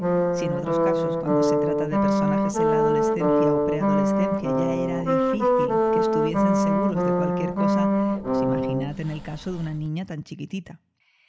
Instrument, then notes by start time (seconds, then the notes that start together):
bassoon
0.00 F3
0.63 E3
1.24 D3
1.91 G3
2.53 A3
3.18 D3
3.79 G3
4.41 C3
5.04 C4
5.39 B3
5.67 A3
6.33 G3
6.93 F3
7.55 G3
8.22 C3